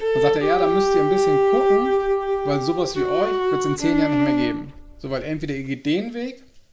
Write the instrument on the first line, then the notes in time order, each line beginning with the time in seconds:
violin
0.00 A4
0.40 G4
2.93 F#4
3.79 D4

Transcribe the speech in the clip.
Dann sagt er, ja, da müsst ihr ein bisschen gucken, weil sowas wie euch wird es in zehn Jahren nicht mehr geben. So, weil entweder ihr geht den Weg